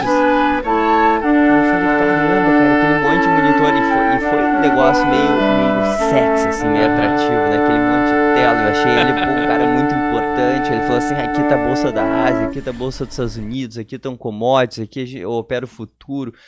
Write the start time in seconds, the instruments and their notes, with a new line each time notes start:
0.00 bassoon B3, clarinet D4, oboe B4, flute G#5
0.63 bassoon A3, clarinet E4, oboe C#5, flute A5
1.20 bassoon D4, clarinet D4, oboe A4, flute F#5
1.82 bassoon D3
2.41 bassoon D4
3.00 bassoon C#4, clarinet E4, flute A5
3.32 clarinet D4
3.62 clarinet E4
3.89 flute G5
4.19 bassoon D4, clarinet D4, flute F#5
4.51 bassoon C#4
4.77 bassoon B3, oboe B4
5.09 bassoon A3
5.36 bassoon G3, flute E5
5.96 bassoon A3, clarinet C#4, oboe A4
6.56 bassoon D3, clarinet D4, flute F#5
11.32 bassoon D4
11.90 bassoon C#4, clarinet E4, flute E5